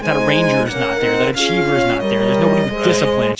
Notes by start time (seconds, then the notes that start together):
0.00 G#3 D#4 C5 G#5
0.65 A#3 C#4 A#4 F#5
0.97 C4 D#4
1.33 C#4 F4 G#4 F5
1.69 C#5
1.99 G3 A#4 D#5
2.68 G#3 G#4 C5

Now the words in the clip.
that arranger is not there, that achiever is not there. There's nobody with right. discipline. It's